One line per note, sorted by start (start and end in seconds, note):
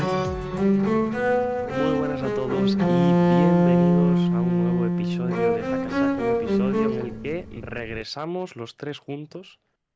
0.00 0.56 F#3
0.57 0.85 G3
0.86 1.13 A3
1.13 1.69 B3
1.69 2.22 C4
2.22 2.50 G#3
2.53 2.80 G3
2.80 5.32 F3
5.34 5.61 A#3
5.61 5.89 C4
5.90 6.18 C#4
6.18 6.45 A#3
6.45 6.72 G3
6.72 7.00 A3